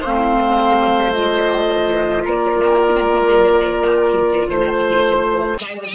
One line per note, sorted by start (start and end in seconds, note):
0.00 2.25 A3
0.00 1.12 C4
0.00 2.22 C5
0.00 1.12 F5
1.12 5.56 F4
1.12 2.23 D#5
2.24 4.47 A#3
2.24 4.46 A#4
2.24 4.49 D5
4.48 5.58 A3
4.48 5.58 C5